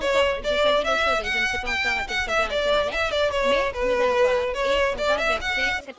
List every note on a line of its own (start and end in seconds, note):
0.00 0.42 C#5
0.43 0.84 D5
0.84 1.23 E5
1.23 1.64 F#5
1.66 2.07 G5
2.08 2.28 F#5
2.28 2.48 E5
2.50 2.91 D5
2.91 3.11 E5
3.11 3.31 D5
3.31 3.72 C#5
3.73 4.53 B4
4.53 4.95 C#5
4.97 5.18 D5
5.18 5.38 E5
5.41 5.81 F#5